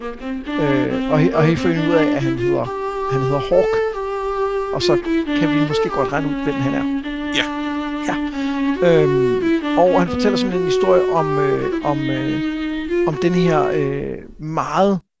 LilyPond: \new Staff \with { instrumentName = "viola" } { \time 4/4 \tempo 4 = 137 ais8 c'8 d'4 c'4 ais8 c'8 | d'4 e'8 f'8 g'2 | a'4 g'2 f'8 e'8 | d'4 a'8 g'8 cis'2 |
d'2. cis'4 | fis'4. e'8 d'8 cis'8 b4 | fis'4. g'4 fis'16 e'16 dis'4~ | dis'4. f'8 fis'2 | }